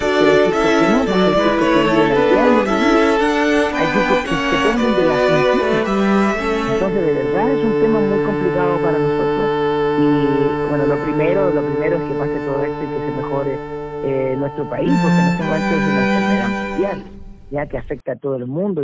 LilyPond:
<<
  \new Staff \with { instrumentName = "violin" } { \time 4/4 \tempo 4 = 113 d''4 e''4 d''4 cis''4 | b'4 e''4 fis''4 g''4 | fis''4 d''2 e''4~ | e''4 fis''2.~ |
fis''1~ | fis''1~ | fis''1 | a''4 g''2. | }
  \new Staff \with { instrumentName = "violin" } { \time 4/4 a'2~ a'8 b'4 a'8~ | a'8 gis'8 a'2 b'4 | cis''4 b'2. | a'1~ |
a'1~ | a'1~ | a'1~ | a'4 b'2. | }
  \new Staff \with { instrumentName = "viola" } { \time 4/4 fis'4 e'4 fis'8 e'4. | d'4 e'4 d'2 | cis'4 fis'2 g'4 | cis'4 d'2.~ |
d'1~ | d'1~ | d'1~ | d'1 | }
  \new Staff \with { instrumentName = "cello" } { \time 4/4 d'4 cis'4 fis8 gis8 a4 | b4 cis'4 d'4 b4 | ais4 b4. a8 g4 | a4 d2.~ |
d1~ | d1~ | d1 | f4 g2. | }
>>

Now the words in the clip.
Pero hay circos que no, porque hay circos que viven al diario vivir. Hay circos que dependen de la función. Entonces, de verdad es un tema muy complicado para nosotros. Y bueno, lo primero, lo primero es que pase todo esto y que se mejore eh, nuestro país, porque en estos momentos es una enfermedad mundial, ya que afecta a todo el mundo.